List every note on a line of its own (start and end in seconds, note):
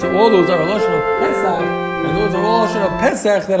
0.00 0.77 C4
0.00 0.77 G4
0.00 3.11 C5
0.00 0.75 E5
0.75 1.16 A3
0.75 1.55 A4
0.75 1.53 F5
1.17 1.56 G3
1.57 1.96 F3
1.57 2.34 G4
1.57 2.33 G5
1.96 2.31 E3
2.31 3.09 F3
2.31 2.72 F4
2.31 3.11 A5
2.72 3.11 E4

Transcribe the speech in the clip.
So all those are lashon of Pesach, and those are all lashon of Pesach that